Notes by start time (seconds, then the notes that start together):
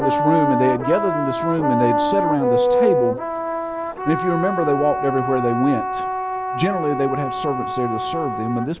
0.00 D4
0.80 E4
1.60 D4
2.38 B3
3.17 E4
3.96 F#4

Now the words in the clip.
this room, and they had gathered in this room and they had sat around this table. And if you remember, they walked everywhere they went. Generally, they would have servants there to serve them. And this